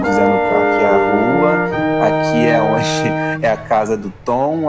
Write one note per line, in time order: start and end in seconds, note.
0.00 0.45 A#3
0.00 1.70 D4
0.00 3.38 A#4
0.00 1.71 F5
0.46 0.88 G#3
0.89 1.29 G3
1.29 1.72 F3
1.70 3.42 D#3
1.70 3.39 D#4
1.70 3.40 G5